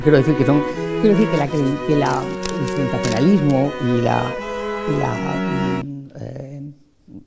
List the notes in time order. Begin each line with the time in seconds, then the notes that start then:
0.01 B3 D#4 F#4 B4
0.73 E3 E4 G#4
1.09 A#4 C#5
1.45 B2 F#4 B4 D#5
2.19 F#3 A#4 C#5
3.64 B3 B4 D#5
4.00 A#3
4.36 G#3 G#4 E5
5.11 F#3 C#4 A#4